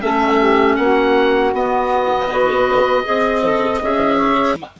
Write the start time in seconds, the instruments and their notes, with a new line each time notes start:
0.00 bassoon A3, clarinet C#4, saxophone A4, oboe E5
0.38 saxophone G4
0.75 bassoon A#3, saxophone F#4, oboe F#5
1.53 bassoon B3, clarinet B3, oboe D#5
2.27 clarinet F#4, saxophone B4
3.04 bassoon C4, clarinet G#4, saxophone D#5
3.42 clarinet A4
3.82 bassoon C#4, clarinet G#4, oboe E5
4.16 saxophone C#5